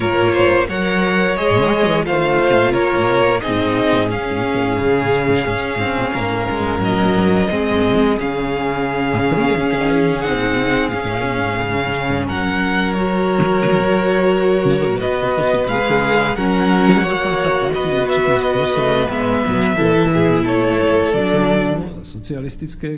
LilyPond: <<
  \new Staff \with { instrumentName = "violin" } { \time 4/4 \tempo 4 = 88 cis''4 fis''4 dis''4 f''4 | cis''4 dis''4 f''2~ | f''2 dis''2 | f''2. fis''4 |
f''2 fis''4 cis''4~ | cis''2 dis''4 f''4 | fis''2 dis''8 e''8 dis''4 | e''2 cis''4 d''4 | }
  \new Staff \with { instrumentName = "violin" } { \time 4/4 ais'8 c''8 cis''2 c''4 | ais'4 gis'2.~ | gis'4 ais'2 gis'4~ | gis'1~ |
gis'2 ais'2~ | ais'2 b'2 | ais'4 cis''4 b'2~ | b'4 a'8 gis'8 a'2 | }
  \new Staff \with { instrumentName = "viola" } { \time 4/4 f'4 ais'4 gis'4 f'4~ | f'4 dis'4 cis'2~ | cis'2. c'4 | cis'2. dis'4 |
cis'2. fis'4~ | fis'2. gis'4 | cis'4 fis'2. | b4 e'2 d'4 | }
  \new Staff \with { instrumentName = "cello" } { \time 4/4 ais4 fis4 gis4 a4 | ais4 c'4 cis'4 cis4 | cis'8 c'8 ais8 gis8 fis4 gis4 | cis2 cis'4 c'4 |
cis'4 cis4 fis2~ | fis2 b4 gis4 | fis4 ais4 b4. a8 | gis8 fis8 e4 a4 fis4 | }
>>